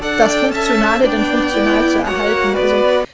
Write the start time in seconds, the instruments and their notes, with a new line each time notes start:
0.00 cello D4, viola A4, violin D5 F#5
0.27 violin G5
0.49 cello C#4, violin E5 A5
1.01 cello B3, viola D4, violin D5 G5
1.53 viola E4
2.04 cello A#3, viola F#4, violin C#5 F#5
2.52 cello B3, violin B4 D5